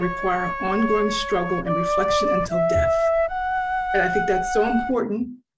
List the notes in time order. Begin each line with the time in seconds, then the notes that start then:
0.00 C#5
1.64 D5
2.49 E5
3.28 F#5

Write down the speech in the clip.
to require ongoing struggle and reflection until death. And I think that's so important